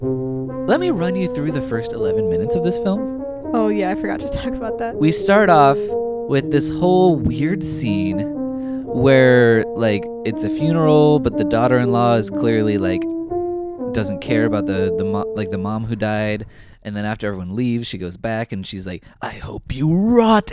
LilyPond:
\new Staff \with { instrumentName = "tuba" } { \time 4/4 \tempo 4 = 122 c4 c'4 b4 c'8 ais8 | a4 ais4 c'8 cis'8 dis'4~ | dis'8 cis'8 c'8 ais8 gis8 g8 gis4 | ais4 dis2. |
dis'8 d'8 c'4 ais2~ | ais4 dis'8 d'8 c'4 d'4 | g4 d'4 e'4 f'4 | b8 cis'8 d'4 a2 | }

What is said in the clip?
let me run you through the first eleven minutes of this film. oh yeah, I forgot to talk about that. We start off with this whole weird scene where like it's a funeral, but the daughter-in-law is clearly like doesn't care about the the mo- like the mom who died. And then after everyone leaves she goes back and she's like i hope you rot